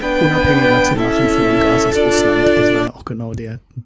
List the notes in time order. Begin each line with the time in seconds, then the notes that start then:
0.00 B3 D4 B4 G5
0.94 C#4 E4 A4 E5
1.93 D4 F4 D5